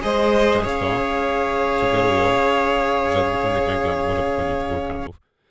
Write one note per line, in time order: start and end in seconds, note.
0.00 0.65 G#3
0.00 5.07 G#4
0.00 0.62 C5
0.00 0.66 D#5
0.62 5.07 C#4
0.62 5.07 C#5
0.62 5.07 F5